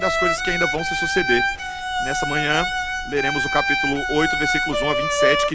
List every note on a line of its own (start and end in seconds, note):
0.00 0.37 E5
0.37 0.77 F#5
0.78 1.57 G5
1.58 3.15 F#5
3.15 3.94 G5
3.95 4.72 F#5
4.72 5.51 D5